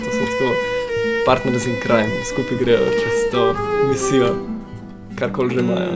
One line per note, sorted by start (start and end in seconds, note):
0.00 0.88 B4
0.88 1.31 A#4
1.31 2.64 B4
2.67 3.33 A#4
3.33 3.54 G4
3.54 3.98 G#4
3.99 4.44 G4